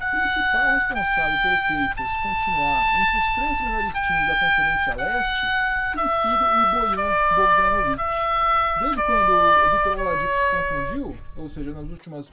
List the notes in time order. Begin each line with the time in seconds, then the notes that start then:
0.00 F#5
0.95 G5
1.96 A5
3.94 G5
4.97 F#5
5.96 E5
6.96 D5
7.97 E5
8.96 D5
9.96 C#5